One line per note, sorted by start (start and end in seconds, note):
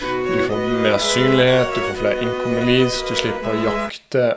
0.00 0.50 B2
0.00 0.24 D#4
0.00 0.51 F#4
0.00 0.22 B4
0.25 0.49 E4
0.25 0.49 C#5
0.49 0.71 B3
0.49 0.98 F#4
0.49 1.45 B4
0.49 0.97 D#5
0.71 0.95 A#3
0.97 1.44 G#3
0.97 1.47 G#4
0.97 1.46 E5
1.44 1.93 A#3
1.44 3.42 F#4
1.44 1.94 C#5
1.44 1.70 F#5
1.71 1.83 E5
1.84 1.95 F#5
1.94 2.94 B3
1.94 3.89 B4
1.94 3.42 D#5
2.95 3.40 A#3
3.40 3.89 G#3
3.40 3.90 G#4
3.40 3.90 E5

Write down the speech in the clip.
du får mer synlighet, du får flere incoming leads, du slipper å jakte